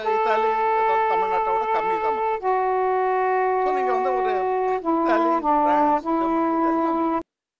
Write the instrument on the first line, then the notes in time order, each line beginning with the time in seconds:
saxophone
0.03 A4
2.39 F#4
4.81 E4
5.40 D4
6.01 E4